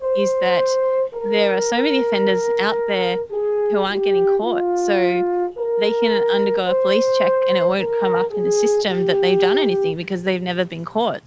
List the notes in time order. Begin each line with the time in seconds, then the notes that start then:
0.00 C5
1.12 A#4
3.29 G#4
3.89 G4
4.41 F4
5.56 A#4
6.65 C5
7.78 A#4
8.30 G#4
8.86 G4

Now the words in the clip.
is that there are so many offenders out there who aren't getting caught. So they can undergo a police check and it won't come up in the system that they've done anything because they've never been caught.